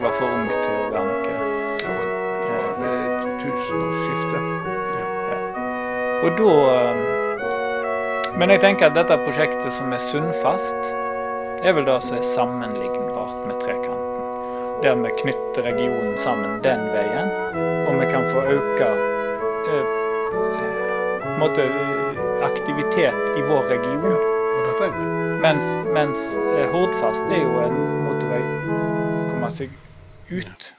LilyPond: <<
  \new Staff \with { instrumentName = "trumpet" } { \time 4/4 \tempo 4 = 65 cis''4 e''2 dis''8 cis''8~ | cis''2 dis''4 e''4 | fis''8 e''8 dis''2 cis''4~ | cis''4 dis''2.~ |
dis''4 e''4 fis''4 e''4 | b'4 cis''4 d''4 e''4 | d''2 cis''4 b'4 | cis''2 b'2 | }
  \new Staff \with { instrumentName = "horn" } { \time 4/4 gis'4 cis''4 ais'4 b'4~ | b'4 ais'4 b'2 | cis''4 b'2 cis''4~ | cis''4 b'2.~ |
b'2 a'4 gis'4 | b'4 a'2 gis'4 | a'4 b'4 a'4 gis'8 fis'8 | e'4 fis'2 e'4 | }
  \new Staff \with { instrumentName = "trombone" } { \time 4/4 e'8 dis'8 cis'4 fis'2 | gis'4 fis'2 gis'4 | fis'1~ | fis'1~ |
fis'4 b8 cis'8 dis'4 b4 | e'2 a8 b8 cis'4 | b8 a8 e'2~ e'8 d'8 | cis'8 b8 a2 gis4 | }
  \new Staff \with { instrumentName = "tuba" } { \time 4/4 cis'8 b8 ais8 gis8 fis4 b4 | e4 fis4 b4 ais8 gis8 | ais4 b2 ais4~ | ais4 b2. |
a4 gis4 fis4 e4 | gis4 a4 fis4 cis4 | fis4 gis4 a4 e4 | a8 gis8 fis8 e8 d4 e4 | }
>>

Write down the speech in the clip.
var for ung til å være noe det var, det var ved tusenårsskiftet. Ja. Ja. Og da um, Men jeg tenker at dette prosjektet som er Sunnfast, er vel det som er sammenlignbart med trekanten. Der vi knytter regionen sammen den veien, og vi kan få øke eh, måte eh, aktivitet i vår region. ja. Og det trenger vi. Mens, mens eh, Hordfast er jo en motorvei å komme seg ut,